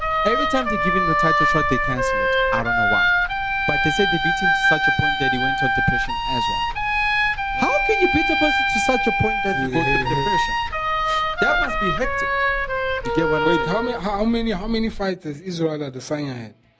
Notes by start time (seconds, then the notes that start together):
0.00 D#5
0.65 D5
1.96 C5
2.64 F5
3.28 G5
6.07 A#5
6.75 G#5
7.37 G5
9.72 G#5
10.05 A#5
10.71 D#5
11.36 F5
11.67 D#5
12.02 C#5
12.67 C5
13.03 A#4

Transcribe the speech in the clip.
Every time they give him the title shot, they cancel it. I don't know why, but they said they beat him to such a point that he went on depression as well. How can you beat a person to such a point that you go through depression? That must be hectic. You get what I'm Wait, saying? how many? How many? How many fights has Israel Adesanya had?